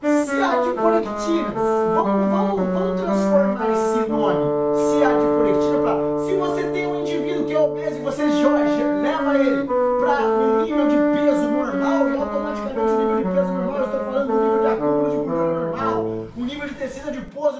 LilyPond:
\new Staff \with { instrumentName = "bassoon" } { \time 4/4 \tempo 4 = 118 d'8 cis'8 b8 a8 gis4 a4 | g4 fis4 g4 a4 | d1~ | d1 |
d'2 cis'4 b4 | a4 d'2 cis'4 | gis4 a4 fis4 gis4 | a4 d4 e4 a,4 | }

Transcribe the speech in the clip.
adiponectinas, vamos, vamos, vamos transformar esse nome, adiponectina, para se você tem um indivíduo que é obeso e você leva ele para um nível de peso normal e automaticamente o nível de peso normal, eu estou falando do nível de acúmulo de gordura normal, o nível de tecido adiposo